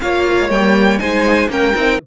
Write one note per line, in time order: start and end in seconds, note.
0.00 0.49 A#3
0.00 0.49 F4
0.00 1.00 C#5
0.00 0.50 F5
0.49 0.99 G3
0.49 0.99 A#3
0.49 0.99 G5
0.99 1.49 G#3
0.99 1.48 D#4
0.99 1.50 C5
0.99 1.48 G#5
1.49 1.73 A#3
1.49 1.74 C#4
1.49 1.99 A#4
1.49 1.99 G5
1.75 1.99 C4
1.75 1.99 D#4